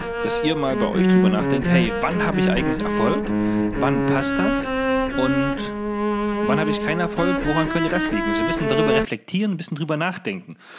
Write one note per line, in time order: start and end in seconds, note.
0.00 0.68 A#3
0.69 0.92 G#3
0.93 1.38 F#3
1.38 1.62 C#3
1.64 1.84 F3
1.84 2.08 A#3
2.13 2.32 G#3
2.32 2.56 F#3
2.59 2.77 D#3
2.77 3.24 G#3
3.26 3.73 G#2
3.75 4.19 C#3
4.19 4.64 C#4
4.64 5.10 C4
5.10 5.56 C#4
5.56 7.16 G#3
7.16 7.40 C#4
7.44 7.67 D#4
7.67 7.91 E4
7.91 8.12 D#4
8.12 8.58 E4
8.60 9.05 A3